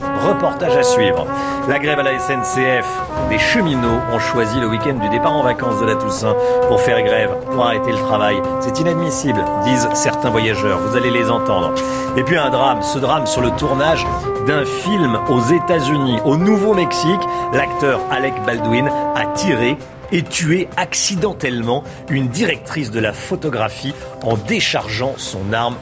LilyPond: \new Staff \with { instrumentName = "trombone" } { \time 4/4 \tempo 4 = 97 cis'4 b4 cis'4 fis'4~ | fis'4 dis'4 e'2 | d'4 c'4 b2 | c'2. d'4~ |
d'4 c'2. | d'4 dis'4 f'4 g'4 | f'2 dis'8 g'8 f'4~ | f'4 fis'4 d'2 | }